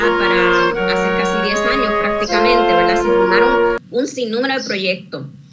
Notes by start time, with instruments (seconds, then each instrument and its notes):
0.00 bassoon A#3, clarinet F4, oboe A#4, flute C#5
0.36 oboe C5
0.72 clarinet A#4, oboe C#5, flute F#5
0.78 bassoon F#3
1.50 bassoon G#3, clarinet G#4, flute D#5
2.27 bassoon A3, clarinet F4, oboe C5, flute F5
3.03 bassoon A#3, oboe A#4, flute C#5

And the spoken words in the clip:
para hace casi 10 años prácticamente, ¿verdad? Se firmaron un sinnúmero de proyectos.